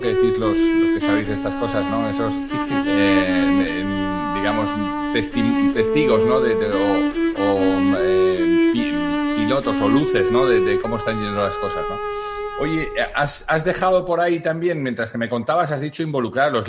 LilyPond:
\new Staff \with { instrumentName = "viola" } { \time 4/4 \tempo 4 = 147 fis'4 e'4. d'8 cis'4~ | cis'2 d'8 cis'8 d'4 | cis'4 d'2.~ | d'4 cis'4 a2~ |
a8 d'4 e'8 d'8 cis'4 fis'8~ | fis'8 e'4 d'2 cis'8~ | cis'8 fis'2 gis'4.~ | gis'1 | }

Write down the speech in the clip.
Que decís los, los que sabéis de estas cosas, ¿no? Esos, eh, digamos, testigos, ¿no? De, o, pilotos o luces, ¿no? De, de, cómo están yendo las cosas, ¿no? Oye, has, dejado por ahí también, mientras que me contabas, has dicho involucrar a los